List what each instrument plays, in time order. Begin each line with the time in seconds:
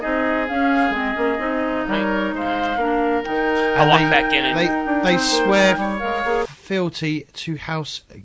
0.00 bassoon C4, clarinet D#4, oboe G#4, flute D#5
0.47 clarinet C#4, bassoon C#4, flute F5
0.90 bassoon G#3, clarinet C4, flute D#5
1.14 bassoon A#3, clarinet C#4
1.38 bassoon C4, clarinet D#4
1.87 bassoon G3, oboe A#4, flute C#5
2.32 bassoon G#3, oboe C5, flute F5
2.76 bassoon A#3, clarinet D4, oboe A#4
3.23 bassoon D#3, clarinet D#4, flute G5
4.61 bassoon D#4
4.85 bassoon D4
5.08 bassoon C4, oboe C5
5.30 bassoon A#3
5.53 bassoon G#3, oboe A#4
5.77 bassoon G3, oboe C#5
5.98 bassoon G#3, clarinet A#4, flute F5
6.24 bassoon A#3, clarinet G#4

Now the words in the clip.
All right. I'll walk they, back in and They they swear f- fealty to House